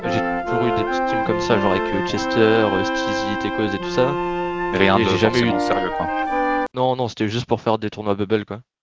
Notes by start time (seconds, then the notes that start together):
0.00 F3 C4 A4 F5
0.42 A3 F4 C5
0.86 C4 G5
1.04 E4
1.24 F3 F4 A5
1.48 G3
1.71 A3
1.90 F3
2.12 C4 E4 G5
3.78 F3 F4 A5
5.43 D4 A#4 F5
5.83 D#4
5.90 G5
6.07 C5
6.25 B3 D4 D5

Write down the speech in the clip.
ouais, j'ai toujours eu des petites teams comme ça, genre avec euh, Chester, euh, Steezy, Tekos et tout ça. Mais rien Et de j'ai jamais eu- forcément sérieux, quoi. Non, non, c'était juste pour faire des tournois Bubble, quoi.